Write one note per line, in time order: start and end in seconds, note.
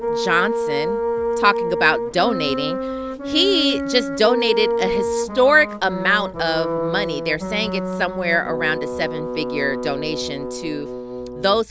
0.00 2.11 A#3
2.15 3.17 C4
3.17 4.22 C#4
4.22 5.26 A#3
5.26 5.79 G#3
5.80 6.33 F#3
6.33 7.38 E3
7.39 8.41 F#3
8.41 11.57 B2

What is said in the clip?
Johnson talking about donating he just donated a historic amount of money. They're saying it's somewhere around a seven figure donation to those